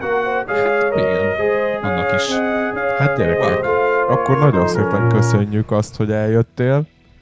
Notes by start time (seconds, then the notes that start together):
0.00 A#3 F#4 A#4 F#5
0.23 C5
0.46 G#3 G#4 C#5 F5
0.90 F#3 A#4 D#5
1.36 G#3 G#4 C5
1.82 C#4 C#5 F5
2.27 C4 D#5 F#5
2.72 C#4 C#5 F5
3.17 G#3 C5 D#5
3.40 G4
3.62 A3 F4 F5
4.07 A#3 C#5
4.31 A#4
4.51 F3 D#4 A4 C5
4.74 C#4 A#4
4.97 A#2 F4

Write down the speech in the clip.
Hát igen, annak is. Hát gyerekek, wow. akkor nagyon szépen köszönjük azt, hogy eljöttél,